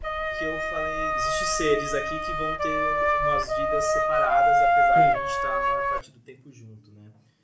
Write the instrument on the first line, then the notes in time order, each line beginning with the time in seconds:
flute
0.02 D#5
2.58 D5
3.47 D#5
4.28 F5
5.14 C#5